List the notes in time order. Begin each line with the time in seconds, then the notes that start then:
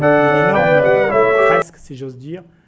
0.00 D4 A4 D5 F#5
0.28 C#4
0.54 B3 B4 G5
0.84 G3 F#5
1.08 A3 E4 C#5 E5
1.36 G4